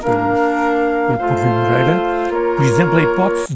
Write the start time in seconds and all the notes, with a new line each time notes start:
0.00 A#3 D4 A#4 F5
1.18 A3 F4 C5
2.29 A#3 A#4 C#5